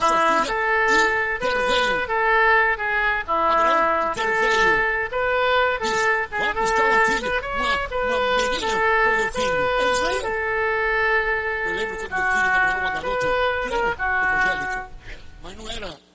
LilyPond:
\new Staff \with { instrumentName = "oboe" } { \time 4/4 \tempo 4 = 129 e'4 a'2 b'4~ | b'8 a'4. gis'4 e'4~ | e'4 a'2 b'4~ | b'8 a'4 gis'8 a'4. b'8 |
cis''4 b'4. a'4. | b'2 a'2~ | a'2 fis'2 | b'4. ais'8 fis'2 | }